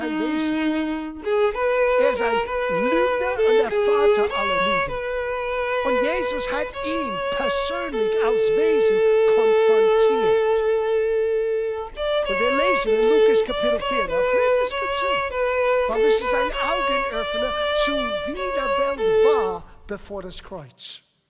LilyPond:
\new Staff \with { instrumentName = "violin" } { \time 4/4 \tempo 4 = 98 dis'2 gis'8 b'4 ais'8 | b'4. a'8 gis'4 cis''4 | b'2. cis''4~ | cis''4 a'2.~ |
a'2.~ a'8 d''8 | cis''4 a'4 d''8 cis''8 b'4 | cis''4 b'4 a'8 b'8 cis''4 | d''2 cis''4 a'4 | }